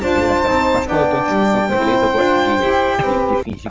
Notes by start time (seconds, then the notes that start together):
0.00 D4 F4 C5 A5
0.43 C4 D#4
0.85 B3 D4 D5 G5
1.28 G3
1.68 E4 C5
1.74 C4
2.13 D4 F4
2.59 E4 G4
3.00 C4 B4